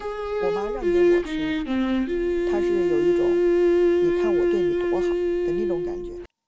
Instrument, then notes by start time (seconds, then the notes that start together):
viola
0.00 G#4
0.81 F4
1.25 D#4
1.66 C4
2.07 F4